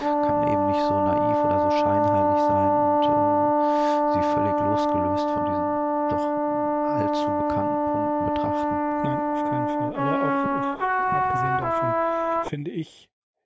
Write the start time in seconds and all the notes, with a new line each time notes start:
0.00 D4
9.94 C#4
10.80 F#4
11.62 E4